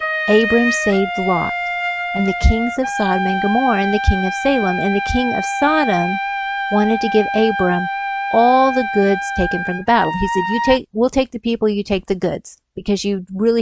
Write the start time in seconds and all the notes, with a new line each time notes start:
0.00 D#5
0.92 F5
2.82 G5
9.86 A#5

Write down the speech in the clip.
Abram saved Lot, and the kings of Sodom and Gomorrah, and the king of Salem, and the king of Sodom wanted to give Abram all the goods taken from the battle. He said, "You take, we'll take the people, you take the goods, because you really